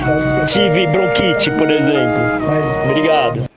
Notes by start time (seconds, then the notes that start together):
0.00 D#4 F#4 D#5 F#5
0.50 A#3 A#4 D5 F5
1.44 D#4 D#5 F#5
1.93 G#4 F5
2.39 F#4 A#4 D#5
2.64 C#4
2.87 F4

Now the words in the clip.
tive bronquite, por exemplo? Obrigado.